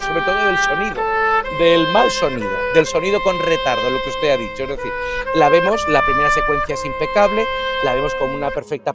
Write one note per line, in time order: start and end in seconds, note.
0.00 0.95 G4
0.96 1.43 A4
1.43 2.38 C5
2.40 2.84 B4
2.84 4.74 C5
4.77 5.25 B4
5.25 5.71 C5
5.71 6.67 D5
6.68 8.58 C5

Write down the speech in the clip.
sobre todo del sonido, del mal sonido, del sonido con retardo, lo que usted ha dicho. Es decir, la vemos, la primera secuencia es impecable, la vemos como una perfecta